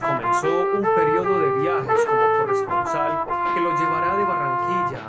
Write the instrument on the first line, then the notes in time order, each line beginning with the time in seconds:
trombone
0.01 E4
0.22 F4
0.42 G4
0.83 A4
1.23 G4
1.87 A4
1.95 A#4
2.06 A4
2.46 G4
2.69 F4
2.85 E4
3.29 F4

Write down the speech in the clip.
comenzó un periodo de viajes como corresponsal que lo llevará de Barranquilla